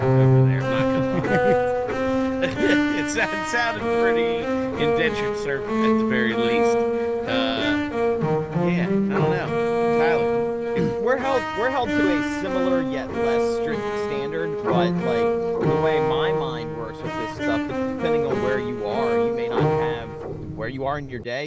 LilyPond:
\new Staff \with { instrumentName = "double bass" } { \time 4/4 \tempo 4 = 95 c4 c'4 b4 c'4 | d'4 dis'4 ais4 c'8 ais8 | gis4 a4 ais4. c'8 | d'8 ais8 dis8 f8 g8 dis8 ais4~ |
ais4.~ ais16 dis'4 d'4 c'16~ | c'8. ais4 gis4. f8 ais16~ | ais8. dis2~ dis16 dis'8 d'8 | c'8 ais8 gis4 ais4 dis4 | }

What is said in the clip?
over there. I'm not gonna lie. it, sound- it sounded pretty indentured servant at the very least. Uh, yeah, I don't know, Tyler. we're held we're held to a similar yet less strict standard but like the way my mind works with this stuff depending on where you are you may not have where you are in your day.